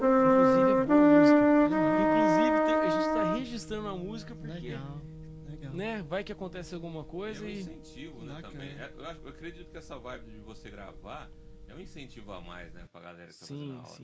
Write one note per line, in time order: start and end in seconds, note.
0.00 0.86 C4
0.88 1.70 D4
1.70 3.39 D#4
3.39 12.82 D#3